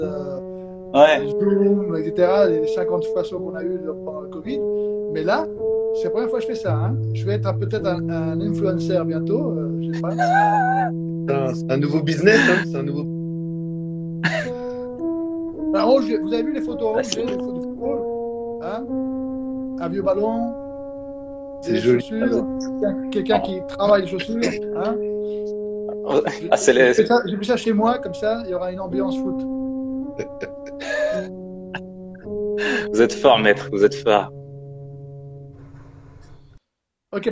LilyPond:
\new Staff \with { instrumentName = "tuba" } { \time 4/4 \tempo 4 = 54 fis4 gis4 a4 fis4 | gis4 a4 a,4 e4~ | e1~ | e4 b8 e'8 dis'4 cis'8 b8 |
ais4 c'4 cis'2 | c'4 cis'4 gis2~ | gis4 cis'4 c'4 cis'4 | fis4 gis4 cis2 | }